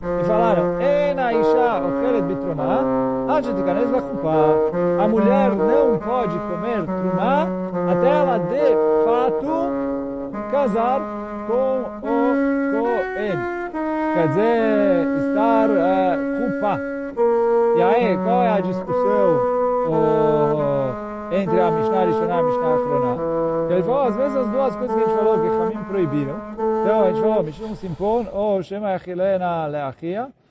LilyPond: \new Staff \with { instrumentName = "bassoon" } { \time 4/4 \tempo 4 = 70 f4. dis8 cis4 c4 | cis4 dis8 f8 g8 dis8 gis4 | fis4 f4 dis4 cis4 | gis2 cis'4 fis'8 f'8 |
dis'4 cis'2. | ais4 fis4 b4~ b16 a8. | gis4 a4 b4 e4 | gis4 a4 gis4 a4 | }